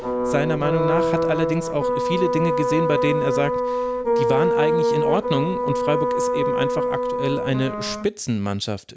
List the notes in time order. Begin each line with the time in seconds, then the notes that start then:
0.00 B2
0.59 E3
1.78 B3
4.04 A#3
5.20 B3
7.51 G#3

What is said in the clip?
seiner Meinung nach, hat allerdings auch viele Dinge gesehen, bei denen er sagt, die waren eigentlich in Ordnung und Freiburg ist eben einfach aktuell eine Spitzenmannschaft.